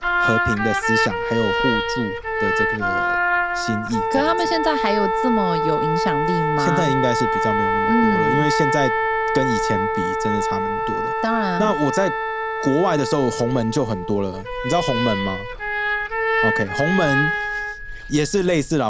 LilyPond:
\new Staff \with { instrumentName = "oboe" } { \time 4/4 \tempo 4 = 108 f'4 g'8 a'8 ais'2 | a'4 f'2 a'4~ | a'1~ | a'1~ |
a'1~ | a'1~ | a'2 b'2 | gis'4 a'4 gis'2 | }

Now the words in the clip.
和平的思想，还有互助的这个心意。可是他们现在还有这么有影响力吗？现在应该是比较没有那么多了，嗯因为现在跟以前比，真的差蛮多的。当然，那我在国外的时候，红门就很多了。你知道红门吗？OK，红门 也是类似啦。